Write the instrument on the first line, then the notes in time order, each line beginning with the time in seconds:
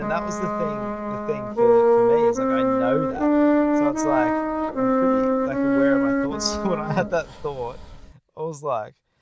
bassoon
0.00 G#3
1.55 A#3
2.34 C4
3.18 D4
3.93 D#4
4.74 C4
5.49 C#4
6.29 G#3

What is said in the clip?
And that was the thing. The thing for for me is like I know that, so it's like I'm pretty like aware of my thoughts. when I had that thought, I was like,